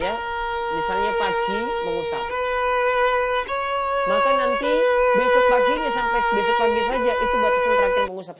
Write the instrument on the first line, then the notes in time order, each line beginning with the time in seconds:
violin
0.00 A#4
2.30 B4
3.47 C#5
4.63 B4
5.76 A#4
6.92 B4